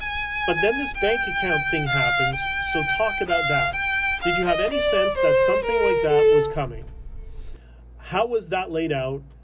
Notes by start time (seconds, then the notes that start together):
0.00 G#5
0.94 G5
1.86 F5
2.32 G5
3.28 F5
3.72 G5
4.21 F5
4.46 D#5
4.71 D5
5.15 C5
5.62 A#4
6.08 A4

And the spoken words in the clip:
But then this bank account thing happens, so talk about that. Did you have any sense that something like that was coming? How was that laid out,